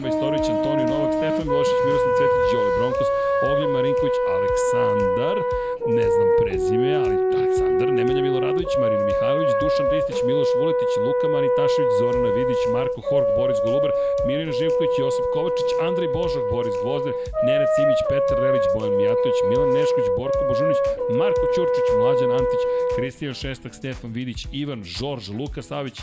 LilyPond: \new Staff \with { instrumentName = "horn" } { \time 4/4 \tempo 4 = 83 dis'2 b'2 | cis''4 b'2. | ais'4 fis'2. | cis''2 b'2~ |
b'2 cis''2 | b'1 | dis''4 cis''4 b'2 | cis''4 b'2. | }